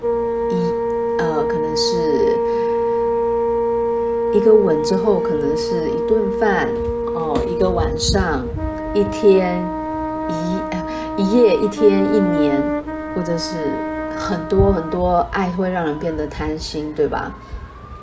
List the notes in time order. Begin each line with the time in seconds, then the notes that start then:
0.00 A#3
8.54 D#4
11.75 D4
12.85 D#4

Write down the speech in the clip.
一呃，可能是一个吻之后，可能是一顿饭，哦，一个晚上，一天，一一夜，一天，一年，或者是。很多很多爱会让人变得贪心，对吧？